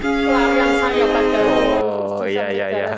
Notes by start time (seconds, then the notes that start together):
0.00 C#4 G#4 F5
0.90 C4 D#4 D#5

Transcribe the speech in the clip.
pelarian saya pada Oh, iya, iya, iya.